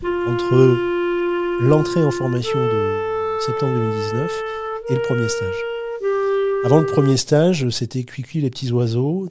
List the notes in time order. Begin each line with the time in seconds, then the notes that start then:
0.02 F4
2.42 A4
4.81 A#4
6.01 G4